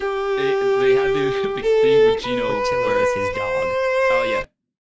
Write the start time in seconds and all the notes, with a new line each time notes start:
0.00 G4
1.62 A4
2.22 B4
3.33 C5